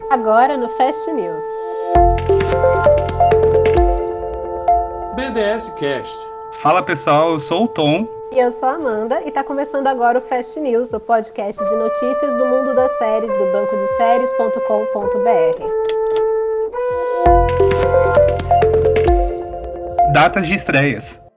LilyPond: \new Staff \with { instrumentName = "horn" } { \time 4/4 \tempo 4 = 104 a'1~ | a'1~ | a'1~ | a'1~ |
a'1 | d''2. c''4~ | c''2 b'4 a'4~ | a'4 b'2. | }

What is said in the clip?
Agora no Fast News. BDS Cast. Fala pessoal, eu sou o Tom. E eu sou a Amanda e está começando agora o Fast News, o podcast de notícias do mundo das séries do banco de séries.com.br. Datas de estreias.